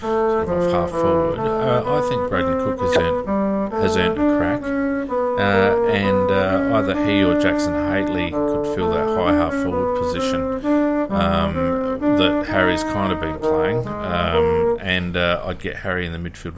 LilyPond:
\new Staff \with { instrumentName = "bassoon" } { \time 4/4 \tempo 4 = 130 a4 f4 e4 a4 | b4 c'4 b4 g4 | a4 d'4 cis'4 b4 | ais4 b4 cis'4 d'4~ |
d'2 d4 a4 | d'8 cis'8 b4 c'4 d'4 | g4 c'4 d'4 dis'4~ | dis'4 dis4 gis4 ais4 | }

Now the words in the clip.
sort of off half forward. Uh, I think Brayden Cook has yep. earned has earned a crack, uh, and uh, either he or Jackson Hately could fill that high half forward position um, that Harry's kind of been playing, um, and uh, I'd get Harry in the midfield